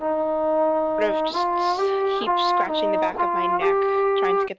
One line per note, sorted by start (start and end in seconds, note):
0.00 1.33 D#4
1.33 1.77 F4
1.77 2.22 G4
2.25 2.67 F4
2.67 3.12 D#4
3.17 3.60 F4
3.60 4.48 G4